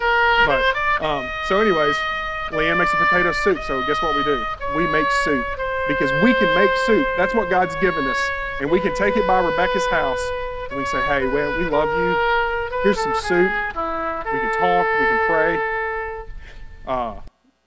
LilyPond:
\new Staff \with { instrumentName = "oboe" } { \time 4/4 \tempo 4 = 118 ais'4 c''8 d''8 dis''2~ | dis''4 d''2 dis''4~ | dis''4 cis''2 c''4~ | c''2. cis''4~ |
cis''4 b'2.~ | b'4 cis''4 b'4 ais'4~ | ais'4 b'8 a'8 gis'4 e'4 | a'1 | }